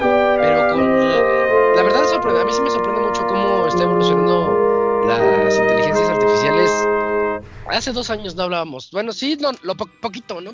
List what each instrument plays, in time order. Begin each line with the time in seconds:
0.00 tuba B3, trombone G4, horn D5, trumpet G5
0.37 trumpet F5
0.74 tuba C4, horn C5, trumpet D#5
1.13 tuba A#3
1.48 tuba A3, trombone F4
2.21 tuba A#3, horn A#4, trumpet D5
3.70 tuba F3, horn G#4
4.43 tuba G#3, horn A#4
5.18 tuba G3, trombone D#4, trumpet D#5
5.90 tuba G#3, horn G#4, trumpet C5